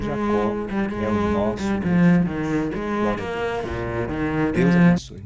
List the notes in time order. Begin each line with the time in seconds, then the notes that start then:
0.00 G#3
0.70 G3
0.89 G#3
1.59 G3
1.83 F3
2.25 D#3
2.74 G#3
3.18 A#3
3.63 A#2
4.08 D#3
4.56 F3